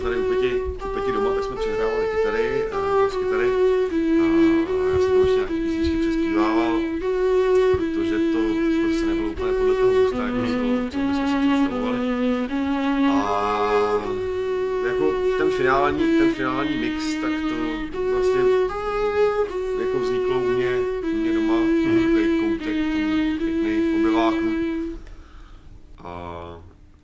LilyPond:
\new Staff \with { instrumentName = "viola" } { \time 4/4 \tempo 4 = 77 fis'4 g'4 a'4. g'8 | fis'4 e'4 fis'4 e'4~ | e'4 fis'4 e'2 | fis'4 b4 cis'4 b4 |
cis'4 gis'4 fis'2~ | fis'8 e'8 dis'2 fis'4 | gis'4 fis'2 e'4~ | e'4 dis'4 e'2 | }